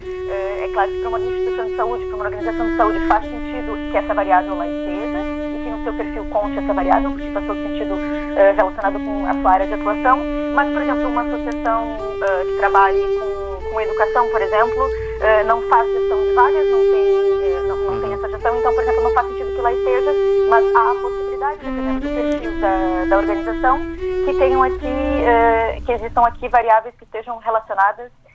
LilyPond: \new Staff \with { instrumentName = "viola" } { \time 4/4 \tempo 4 = 75 fis'2. e'4 | d'1 | cis'4 d'2 cis'4 | d'2. g'4~ |
g'4 a'2 g'4~ | g'2. a'4 | g'2. c'8 d'8 | e'2 fis'4 d'4 | }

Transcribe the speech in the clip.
é claro que para uma instituição de saúde, para uma organização de saúde, faz sentido que essa variável lá esteja e que no seu perfil conte essa variável, porque faz todo sentido uh, relacionado com a sua área de atuação. Mas, por exemplo, uma associação uh, que trabalhe com, com educação, por exemplo, uh, não faz gestão de vagas, não tem, não, não uhum. tem essa gestão, então, por exemplo, não faz sentido que lá esteja, mas há a possibilidade, dependendo do perfil da, da organização, que tenham aqui, que existam aqui variáveis que estejam relacionadas